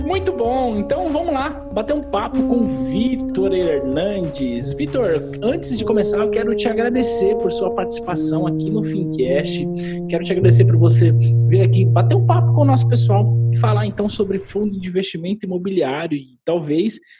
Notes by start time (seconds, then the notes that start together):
0.00 C#4
2.31 C4
3.46 C#4
4.60 C#3
5.77 G#3
6.94 A#3
8.08 D#3
9.23 F3
10.41 A#2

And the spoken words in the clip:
Muito bom, então vamos lá, bater um papo com Vitor Hernandes. Vitor, antes de começar, eu quero te agradecer por sua participação aqui no Fincast. Quero te agradecer por você vir aqui bater um papo com o nosso pessoal e falar então sobre fundo de investimento imobiliário e talvez